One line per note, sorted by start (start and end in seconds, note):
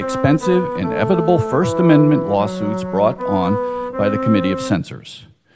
0.00 0.38 C4
0.40 0.80 B3
0.82 1.58 A3
1.58 2.37 E3
2.37 3.16 F#3
3.17 3.92 B3
3.92 4.71 C4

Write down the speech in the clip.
expensive, inevitable First Amendment lawsuits brought on by the Committee of Censors.